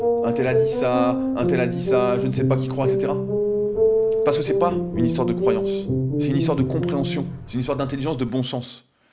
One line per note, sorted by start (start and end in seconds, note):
0.00 0.47 A#3
0.50 0.72 A3
0.72 0.92 B3
0.92 1.38 C4
1.41 1.85 F3
1.85 2.32 G3
2.36 2.82 C3
2.82 3.27 G3
3.27 3.74 G#3
3.75 4.45 A3
4.46 4.69 G3
4.70 4.93 F3
4.94 5.16 E3
5.16 5.38 F3
5.38 5.85 G3
5.88 6.10 C3
6.10 6.32 D3
6.32 6.56 E3
6.57 6.79 C3
6.79 7.26 F3